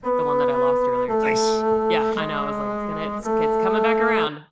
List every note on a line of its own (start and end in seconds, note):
0.03 1.07 B3
1.07 2.14 A3
2.14 3.21 G#3
3.23 4.27 A3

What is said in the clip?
the one that I lost earlier. Too. Nice. Yeah, I know. I was like, it's gonna, it's, it's coming back around.